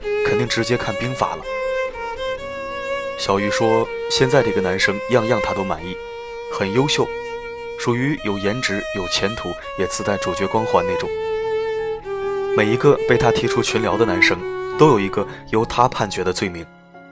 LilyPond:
\new Staff \with { instrumentName = "violin" } { \time 4/4 \tempo 4 = 125 gis'4 cis''2 c''4 | ais'8 c''8 cis''2 c''4 | ais'2 c''2 | ais'1~ |
ais'4 dis''2. | cis''2 b'4 a'4~ | a'4 g'2 a'4 | g'8 fis'8 e'4 fis'2 | }